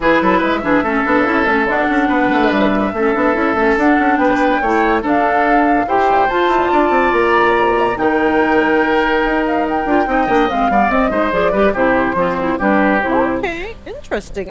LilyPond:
<<
  \new Staff \with { instrumentName = "flute" } { \time 4/4 \tempo 4 = 143 b'4 e''2. | fis''2 e''2~ | e''4 fis''4 g''2 | f''2 g''4 a''4~ |
a''4 ais''2 g''4~ | g''2~ g''8 f''8 g''4~ | g''4 f''4 dis''4 d''4 | c''2 b'4 c''4 | }
  \new Staff \with { instrumentName = "oboe" } { \time 4/4 gis'8 a'8 b'8 gis'8 a'2~ | a'4 b'2 a'4~ | a'2 b'4 cis''4 | a'2 c''2 |
d''2. ais'4~ | ais'1 | dis''4. d''4 c''4 b'8 | g'4 c'4 g'2 | }
  \new Staff \with { instrumentName = "clarinet" } { \time 4/4 e'4. d'8 cis'8 d'8 e'8 cis'8 | d'2. cis'8 d'8 | e'8 cis'8 d'2 e'4 | d'2 g'4 f'4~ |
f'2. dis'4~ | dis'2.~ dis'8 f'8 | dis'8 d'8 c'8 b8 c'8 dis'8 gis'8 g'8 | e'4 f'8 e'8 d'4 e'4 | }
  \new Staff \with { instrumentName = "bassoon" } { \time 4/4 e8 fis8 gis8 e8 a8 b8 cis'8 a8 | d'8 cis'8 b8 a8 g4 a8 b8 | cis'8 a8 d'8 cis'8 b4 a4 | d'2 e'4 f'8 e'8 |
d'8 c'8 ais2 dis4~ | dis2 dis'4. d'8 | c'8 ais8 gis8 g8 c'8 gis8 f8 g8 | c4 f4 g4 c4 | }
>>